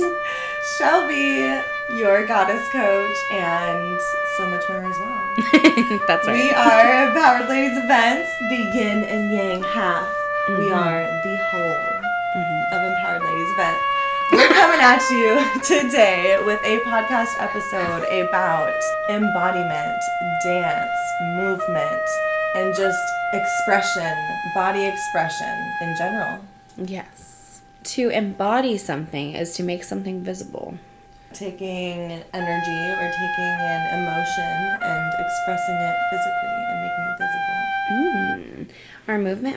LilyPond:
\new Staff \with { instrumentName = "trumpet" } { \time 4/4 \tempo 4 = 50 d''2 cis''4 d''4 | cis''4 d''4 e''2 | d''4 e''4 f''4 cis''4 | c''4 cis''2 dis''4 |
f''2 dis''4 f''4 | gis''2 g''2~ | g''2. gis''4 | g''4 f''2 g''4 | }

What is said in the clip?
Shelby, your goddess coach, and so much more as well. that's right. We are Empowered Ladies Events, the yin and yang half. Mm-hmm. We are the whole mm-hmm. of Empowered Ladies Events. We're coming at you today with a podcast episode about embodiment, dance, movement, and just expression, body expression in general. Yes. To embody something is to make something visible taking energy or taking an emotion and expressing it physically and making it visible. Mm. Our movement